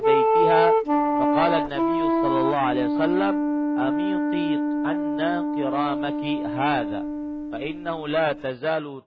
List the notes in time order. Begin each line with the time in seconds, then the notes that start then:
0.00 A4
0.82 D4
1.71 E4
2.53 D4